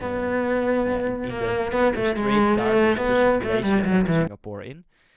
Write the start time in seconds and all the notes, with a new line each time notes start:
0.01 B3
1.29 A#3
1.71 B3
1.95 A3
2.15 G#3
2.59 A3
2.97 B3
3.43 A3
3.62 G3
3.84 F#3
4.07 E3